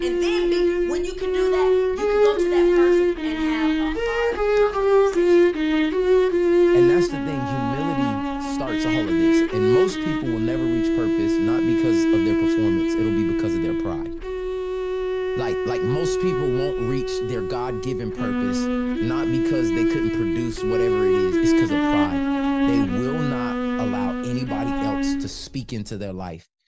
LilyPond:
\new Staff \with { instrumentName = "viola" } { \time 4/4 \tempo 4 = 76 f'4. fis'4 gis'8 f'4 | dis'4 ais'8 gis'8 g'8 f'8 dis'8 fis'8 | f'4 cis'2 dis'8 e'8 | fis'8 dis'8 e'2.~ |
e'2 fis'2~ | fis'2. b4 | e'2 fis'4 e'8 d'8 | cis'4 b2 cis'4 | }